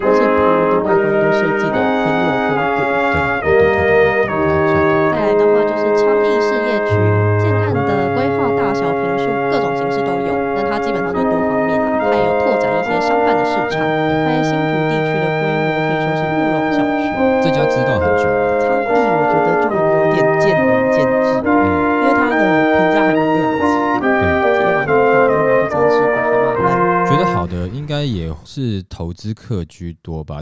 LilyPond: <<
  \new Staff \with { instrumentName = "trumpet" } { \time 4/4 \tempo 4 = 70 gis'4 ais'4 fis''4 f''4 | dis''4 cis''4 c''2~ | c''4 f''2.~ | f''4 dis''4 f''2 |
g''1~ | g''4 f''2 dis''4~ | dis''4 f''4 g''4 ais''4 | g''4 f''8 dis''8 d''4 c''4 | }
  \new Staff \with { instrumentName = "horn" } { \time 4/4 dis'2 gis'2 | ais'4 g'4 gis'2~ | gis'1~ | gis'2 c''4 ais'4~ |
ais'1 | c''2 ais'8 gis'8 g'4 | c''4 ais'2. | dis''8 d''8 c''4 ais'2 | }
  \new Staff \with { instrumentName = "trombone" } { \time 4/4 c'4 dis'2 cis'4 | ais4 dis'2.~ | dis'4 cis'2.~ | cis'4 dis'2 d'4 |
dis'1~ | dis'2 d'4 dis'4~ | dis'4 f'4 dis'4. f'8 | g'4 c'4 d'8 dis'8 f'4 | }
  \new Staff \with { instrumentName = "tuba" } { \time 4/4 gis4 g4 c'4 cis'4 | g4 dis4 gis2 | gis,4 cis2. | cis'4 c'4 gis4 ais4 |
dis2. dis'8 d'8 | c'8 ais8 gis4 ais4 dis4 | c'4 d'4 dis'4. d'8 | c'8 ais8 a4 ais4 f4 | }
>>